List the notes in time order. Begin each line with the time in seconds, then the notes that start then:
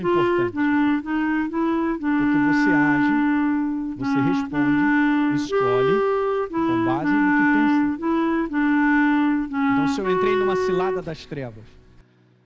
0.00 F4
0.52 D4
1.02 D#4
1.49 E4
1.99 D4
3.97 C#4
4.50 D4
5.48 G4
6.49 E4
6.99 D4
7.98 E4
8.49 D4
9.48 C#4
10.01 F#4